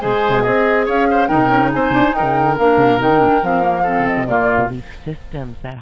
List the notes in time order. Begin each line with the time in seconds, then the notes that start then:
0.00 G#3 G#4 C5 G#5
0.42 C4 G#4 D#5
0.85 C#4 C#5 F5
1.10 C5
1.27 D#4 A#4 G5
1.49 C#4
1.72 C4 C5 G#5
1.93 D4
2.12 D#4 A#4 G5
2.57 A#3 D4 F5
2.99 D#3 D#4 G5
3.19 D4
3.42 F3 C4 F5
3.61 A#3
3.83 C4 A4
4.07 D#5
4.27 A#2 A#3 F4 D5